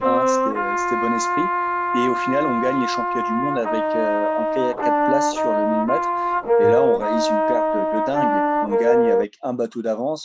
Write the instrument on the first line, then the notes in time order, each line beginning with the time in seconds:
trombone
0.00 C4
0.54 F4
3.64 D#4
4.80 D4
5.34 D#4
5.87 F4
6.45 A#3
7.00 D#4
8.13 D4
8.68 A#3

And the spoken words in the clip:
Hein, c'était bon esprit. Et au final, on gagne les championnats du monde avec euh, en kayak 4 places sur le 1000 mètres. Et là, on réalise une perte de, de dingue. On gagne avec un bateau d'avance.